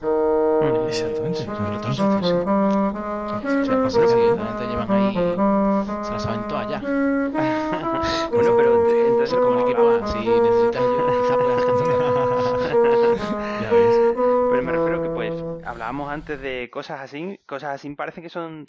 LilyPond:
\new Staff \with { instrumentName = "bassoon" } { \time 4/4 \tempo 4 = 123 dis2. gis4 | g8 f8 g4 gis4 cis'8 c'8 | ais4 gis4 g8 f8 g4 | gis2 cis'4 dis'4 |
e'4 ais2 b4 | ais8 gis8 ais4 b2~ | b2 ais4 gis4 | ais4 b4 e2 | }